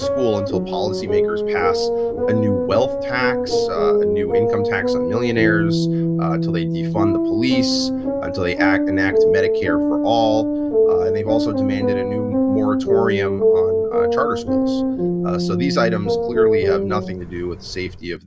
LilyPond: \new Staff \with { instrumentName = "tuba" } { \time 4/4 \tempo 4 = 112 cis'4 fis4 gis4 ais4 | b4 cis'4 b8 ais8 gis4 | ais4 b4 e2~ | e4 e'4 c'4 cis'4 |
d'4 a4 d'2 | a4 d'8 c'8 b4 c'4 | g4 a4 ais4 c'4 | f2 ais8 a8 g8 fis8 | }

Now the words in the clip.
school until policymakers pass a new wealth tax, uh, a new income tax on millionaires, until they defund the police, until they act, enact Medicare for all. Uh, and they've also demanded a new moratorium on uh, charter schools. Uh, so these items clearly have nothing to do with the safety of